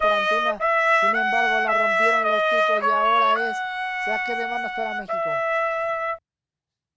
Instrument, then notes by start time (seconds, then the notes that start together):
trumpet
0.00 D#5
0.59 E5
1.13 F#5
1.67 E5
2.24 D#5
2.81 C#5
3.35 F#5
5.07 E5